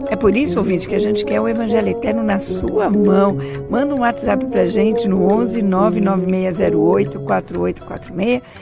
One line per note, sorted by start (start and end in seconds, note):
0.00 0.41 C#4
0.45 0.63 F3
0.63 0.84 F#3
0.88 1.23 G#3
1.23 1.64 C#4
1.68 2.05 A#3
2.05 2.45 C#4
2.48 2.89 F#3
2.92 3.29 G#3
3.29 3.70 C#3
3.70 4.30 C#4
4.30 4.51 C4
4.51 4.71 A#3
4.73 4.91 A3
4.91 5.11 A#3
5.13 5.33 G#3
5.35 5.76 F#3
5.77 6.15 F3
6.15 6.56 F#3
6.60 6.97 G#3
6.97 7.37 C#3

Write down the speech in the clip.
É por isso, ouvinte, que a gente quer o Evangelho Eterno na sua mão. Manda um WhatsApp pra gente no 11 99608 4846